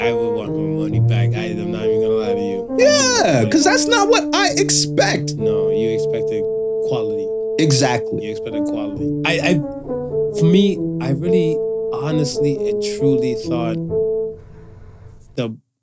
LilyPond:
\new Staff \with { instrumentName = "tuba" } { \time 4/4 \tempo 4 = 134 ais4 dis4 ais,4 f4 | a4 ais4 c'4 cis'4 | d'2 d2 | a1~ |
a2. d'4 | d4 d'8 cis'8 b8 a8 gis4 | e4 a2 b8 a8 | gis4 a4 e4 a4 | }